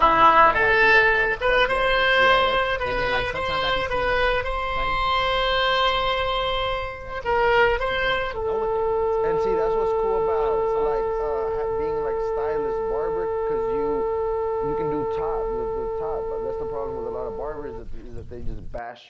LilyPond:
\new Staff \with { instrumentName = "oboe" } { \time 4/4 \tempo 4 = 108 e'4 a'4. b'8 c''4~ | c''4 b'4 c''4 b'4 | c''1~ | c''4 ais'4 c''4 a'4~ |
a'1~ | a'1~ | a'1~ | a'1 | }